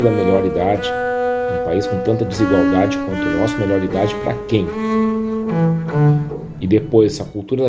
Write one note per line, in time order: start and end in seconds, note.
0.00 0.75 A#3
0.75 2.33 B3
2.36 3.10 C#4
3.10 3.89 D4
3.92 4.71 G#3
4.71 5.50 A3
5.50 5.90 E3
5.91 6.31 D3